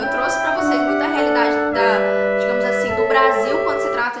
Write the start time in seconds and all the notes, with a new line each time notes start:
0.00 C#4 E4 E5 G5
0.55 D4 F#4 F#5
0.86 G4
1.15 A4 D5
1.72 G3 B4 E5
2.89 A3 A4 C#5
3.46 G4